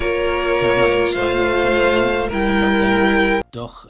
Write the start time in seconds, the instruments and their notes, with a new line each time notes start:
0.00 cello A#3, viola F4, violin A#4 C#5
1.12 cello A3, violin C5 F5
2.28 cello G3, viola E4, violin A#4 G5